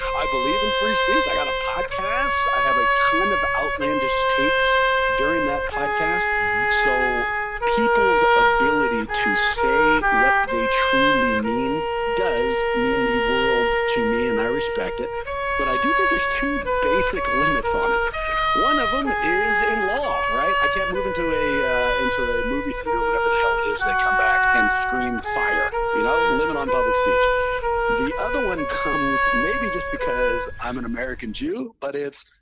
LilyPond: \new Staff \with { instrumentName = "oboe" } { \time 4/4 \tempo 4 = 63 c''2 cis''2 | c''2 gis'2 | ais'4. gis'8 ais'8 g'8 c''4 | ais'1 |
cis''4. b'8 cis''8 ais'8 dis''4 | gis'4 cis''4 b'2 | ais'4 fis'4. gis'8 ais'4 | b'4 ais'8 b'8 cis''4. b'8 | }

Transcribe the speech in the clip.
I believe in free speech. I got a podcast. I have a ton of outlandish takes during that podcast. Mm-hmm. So people's ability to say what they truly mean does mean the world to me, and I respect it. But I do think there's two basic limits on it. One of them is in law, right? I can't move into a uh, into a movie theater whenever the hell it is they come back and scream fire. You know, limit on public speech. The other one comes maybe just because I'm an American Jew, but it's